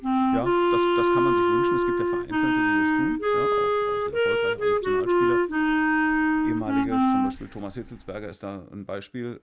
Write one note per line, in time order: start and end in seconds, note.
0.00 0.42 C4
0.42 2.25 F4
2.29 3.19 D#4
3.19 4.11 G#4
4.11 4.57 A#4
4.58 4.81 G#4
4.82 5.03 F#4
5.03 5.48 F4
5.48 6.62 D#4
6.63 6.86 C#4
6.86 7.32 C4